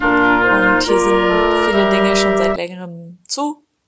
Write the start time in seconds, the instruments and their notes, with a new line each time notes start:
0.00 bassoon A#2, clarinet D4, oboe F4, flute A#4
0.43 clarinet D#4, flute C5
0.82 bassoon A#3, clarinet F4, oboe A#4, flute D5
1.28 bassoon A3
1.70 bassoon G3, clarinet G4, flute E5